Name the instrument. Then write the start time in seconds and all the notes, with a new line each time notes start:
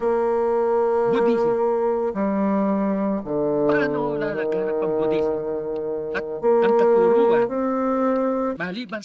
bassoon
0.00 A#3
2.14 G3
3.24 D3
4.31 D#3
6.41 A#3
7.48 C4